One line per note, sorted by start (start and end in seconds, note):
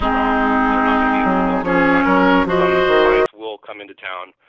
0.00 1.21 G#3
0.00 1.65 C4
0.00 1.65 D#4
0.00 1.63 G#4
1.24 1.62 F#3
1.62 2.03 F3
1.62 2.46 C#4
1.62 2.04 G#4
1.62 2.46 C#5
2.04 2.45 F#3
2.04 2.45 A#4
2.45 2.86 F3
2.45 3.26 F#4
2.45 3.26 C5
2.45 3.26 D#5
2.87 3.26 D#3